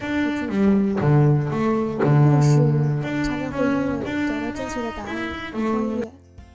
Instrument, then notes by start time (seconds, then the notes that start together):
double bass
0.00 D4
0.48 G3
1.00 D3
1.50 A3
2.03 D3
3.03 D4
3.51 C#4
4.05 D4
4.54 D#4
5.06 E4
5.53 A3